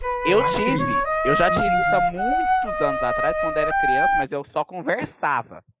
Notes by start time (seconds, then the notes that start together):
0.01 B4
0.78 C#5
1.05 D#5
1.57 F5
2.16 F#5
2.65 D#5
3.70 G5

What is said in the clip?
são Eu mais tive, crises. eu já tive isso há muitos anos atrás, quando era criança, mas eu só conversava.